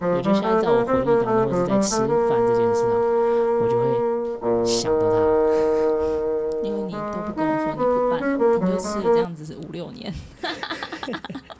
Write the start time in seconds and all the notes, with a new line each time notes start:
0.00 F3
0.23 G3
0.42 A3
0.64 A#3
0.86 C4
1.05 A#3
1.25 A3
1.50 F3
1.68 G3
1.90 A3
2.07 A#3
4.41 A#2
4.83 D#3
6.90 G#3
7.36 D#4
7.76 B3
8.19 C#4
8.38 A#3
8.59 F#3
8.82 G#3
9.02 A#3